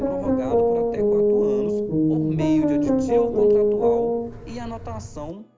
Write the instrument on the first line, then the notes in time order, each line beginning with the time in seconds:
tuba
0.00 C#4
0.25 C4
0.50 A#3
0.96 G#3
1.88 D#3
2.39 D#4
2.61 D4
2.86 C4
3.08 A#3
3.33 G#3
3.80 A#3